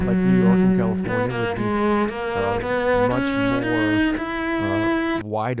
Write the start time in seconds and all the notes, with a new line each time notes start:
0.00 F#3
1.08 B3
1.30 A#3
1.57 G#3
2.08 A#3
2.61 B3
3.11 C#4
3.62 D#4
4.17 E4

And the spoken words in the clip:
like New York and California, would be uh, much more uh, wide